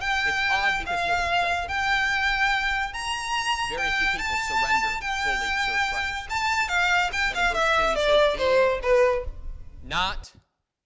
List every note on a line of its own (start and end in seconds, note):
0.00 0.84 G5
0.86 1.68 F5
1.68 2.93 G5
2.93 3.77 A#5
3.77 4.17 G5
4.17 5.00 A5
5.00 6.26 G5
6.29 6.68 A5
6.68 7.10 F5
7.12 7.33 G5
7.34 7.54 F5
7.54 7.95 E5
7.95 8.37 D5
8.38 8.80 C5
8.82 9.24 B4